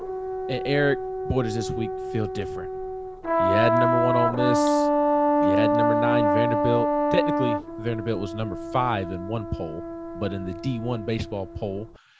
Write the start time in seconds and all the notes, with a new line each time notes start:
0.00 F#4
3.23 E4
4.33 D4
7.60 E4